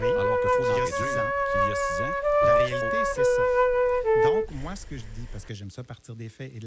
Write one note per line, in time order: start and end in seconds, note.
0.00 0.90 B4
0.90 2.22 C#5
2.22 2.67 D5
2.70 3.14 C#5
3.16 4.03 B4
4.03 4.48 A4